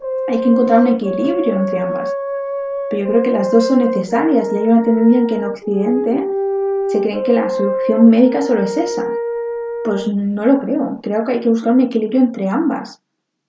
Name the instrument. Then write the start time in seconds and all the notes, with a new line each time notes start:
horn
0.00 C5
1.02 C#5
3.04 C5
4.08 A#4
5.61 G#4
6.09 G4
7.11 C5
8.14 A#4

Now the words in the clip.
hay que encontrar un equilibrio entre ambas. Pero yo creo que las dos son necesarias y hay una tendencia en que en Occidente se creen que la solución médica solo es esa. Pues no lo creo. Creo que hay que buscar un equilibrio entre ambas.